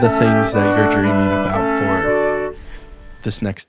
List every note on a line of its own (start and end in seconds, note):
0.00 0.50 A3
0.00 0.51 C#4
0.00 0.24 A4
0.00 0.51 E5
0.24 0.49 G4
0.51 0.74 B3
0.51 1.53 D4
0.51 1.02 F#4
0.51 1.01 D5
0.74 0.99 A3
1.01 1.51 G3
1.01 1.52 B4
1.01 2.04 E5
1.51 2.01 A3
1.51 2.02 C#4
1.51 2.53 A4
2.01 2.51 D3
2.01 2.52 F#4
2.01 2.54 D5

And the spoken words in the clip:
the things that you're dreaming about for this next